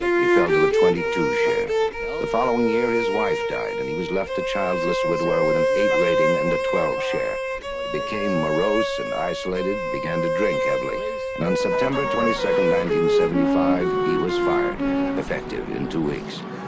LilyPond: \new Staff \with { instrumentName = "violin" } { \time 4/4 \tempo 4 = 126 f'4 g'8 a'8 ais'4. a'8 | ais'1~ | ais'4 c''2.~ | c''1 |
cis''1 | c''1 | b'4 cis''4 b'4 gis'4 | cis'4 fis'4 f'4 cis'4 | }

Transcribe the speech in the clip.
He fell to a 22 share. The following year, his wife died, and he was left a childless widower with an 8 rating and a 12 share. He became morose and isolated, began to drink heavily, and on September 22, 1975, he was fired, effective in two weeks.